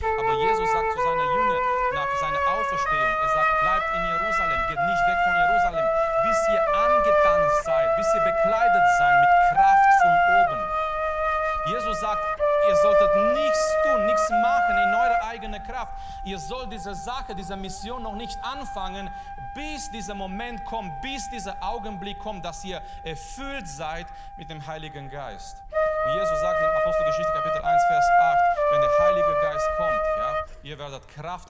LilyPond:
\new Staff \with { instrumentName = "flute" } { \time 4/4 \tempo 4 = 63 a'4 b'4 cis''4 dis''4 | e''4 f''4 e''4 d''4 | e''4 f''4 g''8 f''8 dis''4~ | dis''4 d''4 dis''4 f''4 |
g''1~ | g''1~ | g''2. dis''4~ | dis''4 f''4 d''4 dis''4 | }